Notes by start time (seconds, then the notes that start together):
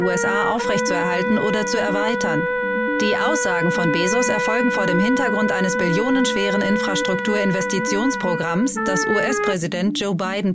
0.00 A#4
0.58 B4
8.75 A4
9.28 G#4